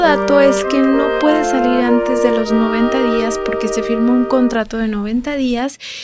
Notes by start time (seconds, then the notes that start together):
0.00 G3 G4 A#4 D5
0.61 C4 C5 D#5
0.91 A#3
1.22 A3 F4 F5
1.84 A#3 A#4 D5
2.43 D#3 G4 D#5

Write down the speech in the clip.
dato es que no puedes salir antes de los 90 días porque se firma un contrato de 90 días